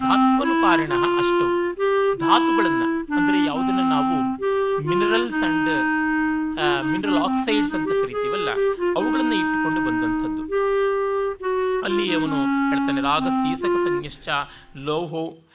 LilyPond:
\new Staff \with { instrumentName = "clarinet" } { \time 4/4 \tempo 4 = 137 c'4 e'4 f'2 | g'4 e'2 d'4 | c'2 g'4 f'4 | dis'2. f'8 dis'8 |
d'8 c'8 d'8 dis'8 g'8 gis'4 g'8 | f'8 dis'2.~ dis'8 | g'2 fis'4 f'8 dis'8 | cis'2 c'4 f'4 | }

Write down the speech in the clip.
ಧಾತ್ವನು ಕಾರಣ ಅಷ್ಟವು ಧಾತುಗಳನ್ನು ಅಂದರೆ ಯಾವುದನ್ನು ನಾವು ಮಿನರಲ್ಸ್ ಆ್ಯಂಡ್ ಮಿನರಲ್ ಆಕ್ಸೈಡ್ಸ್ ಅಂತ ಕರಿತೀವಲ್ಲ, ಅವುಗಳನ್ನು ಇಟ್ಟುಕೊಂಡು ಬಂದಂಥದ್ದು. ಅಲ್ಲಿ ಅವನು ಹೇಳ್ತಾನೆ ರಾಗ ಸೀಸಕ ಸಂಜ್ಞಶ್ಚ ಲೌಹೋ